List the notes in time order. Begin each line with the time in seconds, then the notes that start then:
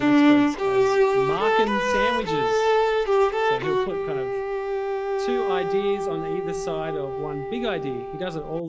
0.00 D4
0.58 G4
1.39 A4
1.66 B4
2.26 A4
3.06 G4
3.32 A4
3.62 F#4
3.89 G4